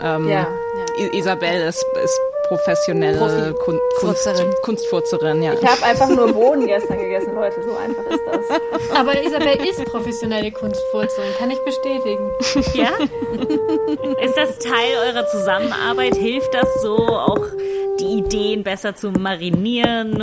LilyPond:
\new Staff \with { instrumentName = "horn" } { \time 4/4 \tempo 4 = 103 ais'2. c''4 | d''4 g'8 a'8 b'4 c''4 | ais'2 c''4 ais'4~ | ais'1~ |
ais'2 c''2~ | c''2~ c''8 ais'8 a'4 | c''4 ais'4 d''4 g'4 | c''4 ais'8 gis'8 g'2 | }